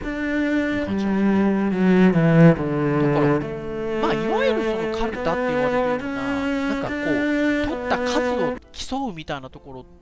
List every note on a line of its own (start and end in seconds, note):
0.03 0.86 D4
0.86 1.71 G3
1.71 2.13 F#3
2.13 2.56 E3
2.57 3.41 D3
3.41 5.12 A3
5.14 6.00 B3
6.00 6.85 C#4
6.87 7.68 D4
7.68 8.54 B3